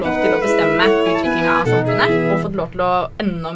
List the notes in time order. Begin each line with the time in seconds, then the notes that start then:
0.00 B3 D#4 B4 F#5
0.22 A3
0.41 G#3 E4 E5
0.80 A3 C#5 F#5
1.04 G#5
1.14 A5
1.23 B3 B4 G#5
1.63 B2 D#4 A4 F#5
1.84 G#4 E5
2.05 E3 B3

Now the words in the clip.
lov til å bestemme utviklinga av samfunnet, og fått lov til å enda